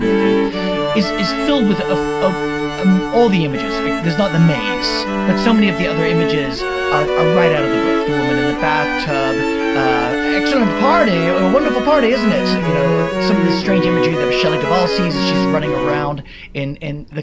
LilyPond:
<<
  \new Staff \with { instrumentName = "violin" } { \time 4/4 \tempo 4 = 119 a'4 d''4 e''4 fis''4~ | fis''2. e''4 | fis''2 e''2~ | e''4 fis''4 d''4 e''4 |
fis''4 g''4 a''4 g''4 | fis''4 e''2 dis''4 | e''8 dis''8 cis''2 b'4 | dis''4 e''8 dis''8 cis''4 b'4 | }
  \new Staff \with { instrumentName = "violin" } { \time 4/4 e'4 a'2.~ | a'1~ | a'4 b'2 a'4~ | a'4 cis''4 b'4 a'4~ |
a'4 b'4 a'2~ | a'4 b'4 fis'2 | b'2 ais'4 fis'4 | b'2 ais'4 fis'4 | }
  \new Staff \with { instrumentName = "viola" } { \time 4/4 cis'4 d'4. cis'8 d'4~ | d'2. cis'4 | d'2. cis'4~ | cis'4 fis'2 e'4 |
d'2 e'2 | d'2 cis'4 b8 cis'8 | b4 gis'4 fis'8 e'8 dis'4 | fis'4 gis'4 cis'4 dis'4 | }
  \new Staff \with { instrumentName = "cello" } { \time 4/4 g4 fis8 d8 a4 d4~ | d2. a4 | d'8 cis'8 b8 a8 g4 a4~ | a4 ais4 b4 cis'4 |
d'4 b4 cis'2 | d'4 gis4 ais4 b8 ais8 | gis8 fis8 e4 fis4 b,4 | b8 ais8 gis8 cis'8 fis4 b,4 | }
>>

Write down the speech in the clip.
movie, is is filled with a, a, um, all the images. There's not the maze, but so many of the other images are, are right out of the book. The woman in the bathtub, uh, excellent party, a wonderful party, isn't it? You know, some of this strange imagery that Shelley Duvall sees as she's running around in in the